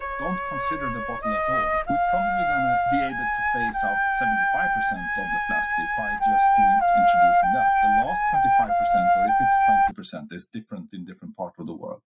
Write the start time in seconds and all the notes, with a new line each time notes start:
0.00 C#5
1.21 D#5
1.86 F5
3.08 G#5
3.73 G5
4.94 G#5
6.19 G5
6.80 F5
7.42 G5
8.06 G#5
8.34 G5
8.67 F5
9.27 G5